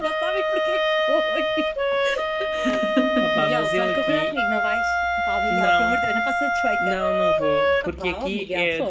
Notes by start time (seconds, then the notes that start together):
0.00 D#5
1.75 C#5
2.16 D#5
4.35 F5
6.98 D#5
7.39 C#5